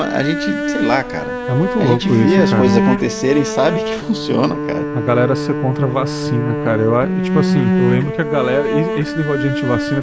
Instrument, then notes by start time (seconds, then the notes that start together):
cello
0.00 D4
1.00 B3
2.01 G3
2.99 A3
4.00 D3
7.01 F#3
8.02 A3
9.02 D4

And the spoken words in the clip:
A gente, sei lá, cara. É muito louco. A gente vê isso, as cara. coisas acontecerem, sabe que funciona, cara. A galera ser contra a vacina, cara. Eu, tipo assim, eu lembro que a galera. Esse negócio de antivacina